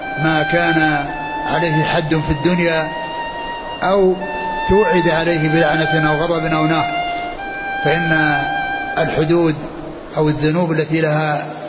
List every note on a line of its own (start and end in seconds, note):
0.00 1.05 G5
1.07 2.12 A5
2.13 4.20 A#5
4.20 5.25 A5
5.25 6.31 G5
6.33 7.36 F5
7.36 9.47 G5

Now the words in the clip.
ما كان عليه حد في الدنيا أو توعد عليه بلعنة أو غضب أو نار فإن الحدود أو الذنوب التي لها